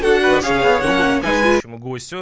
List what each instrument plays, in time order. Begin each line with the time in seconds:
0.00 cello D4, viola F#4, violin A4 F#5
0.22 violin B4
0.42 cello C#4, viola G#4, violin C#5 F5
0.62 cello B3
0.80 cello A#3, viola C#4, violin F#5
1.22 cello G#3, viola D#4, violin B4 G#5
1.43 viola F4